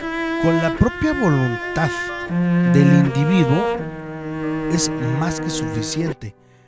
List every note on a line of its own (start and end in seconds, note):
0.00 0.76 E4
0.78 2.29 F4
2.29 3.05 F3
3.07 3.78 A#3
3.78 6.06 D#3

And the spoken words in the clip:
Con la propia voluntad del individuo es más que suficiente.